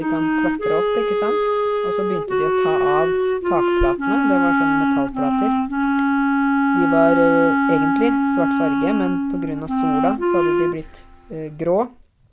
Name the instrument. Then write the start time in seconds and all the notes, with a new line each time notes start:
clarinet
0.00 D#4
0.58 G#4
2.27 F#4
3.41 F4
3.97 C#4
5.11 C4
5.68 C#4
9.65 C4
10.18 F4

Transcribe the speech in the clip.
de kan klatre opp, ikke sant. Og så begynte de å ta av takplatene. Det var sånne metallplater. De var ø, egentlig svart farge, men pga. sola så hadde de blitt ø, grå